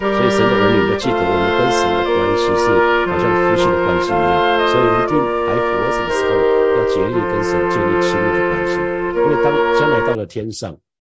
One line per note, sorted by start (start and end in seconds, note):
0.00 0.97 G3
0.00 1.03 G4
0.00 0.99 A#4
0.00 1.03 D5
0.99 2.03 A3
0.99 6.11 F4
0.99 2.52 C5
0.99 2.04 F5
2.04 3.05 A#3
2.04 3.06 D5
2.56 3.06 A#4
3.05 4.06 F3
3.05 3.58 A4
3.05 4.08 C5
3.58 4.06 A#4
4.06 5.08 A3
4.06 5.07 C5
4.06 4.58 F5
4.58 5.06 D#5
5.06 6.06 A#3
5.06 7.11 A#4
5.06 6.08 D5
6.06 7.08 D#3
6.06 7.10 G4
6.06 9.13 C5
7.10 9.13 F3
7.10 10.15 F4
7.10 9.14 A4
9.13 10.15 A#3
9.13 10.15 A#4
9.13 10.15 C#5